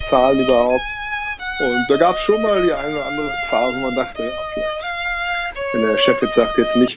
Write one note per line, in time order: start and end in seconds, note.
0.00 0.68 D#5
0.69 1.38 G#5
1.38 1.90 F#5
1.90 2.76 D#5
2.76 4.14 F5
4.14 4.82 D#5
4.82 5.51 F5
5.55 6.21 C#5
6.21 6.88 D#5